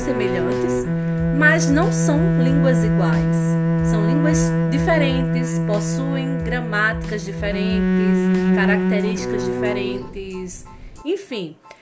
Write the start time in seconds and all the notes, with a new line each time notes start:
0.00 B2
0.84 E3
7.50 F#3
9.18 B2